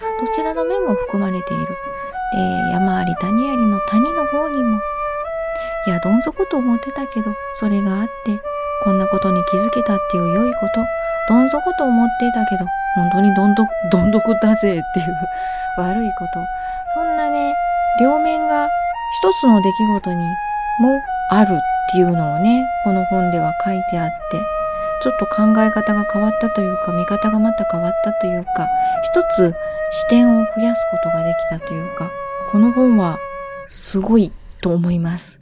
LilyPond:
\new Staff \with { instrumentName = "flute" } { \time 4/4 \tempo 4 = 57 a'8 b'8 cis''4 fis''4 d''4~ | d''4 e''4 cis''2 | d''2 e''4 fis''4 | g''4 e''4 fis''2 |
f''2 ais''4 gis''4 | fis''4 f''2 dis''4~ | dis''2 e''4 fis''8 e''8 | dis''4 e''4 cis''2 | }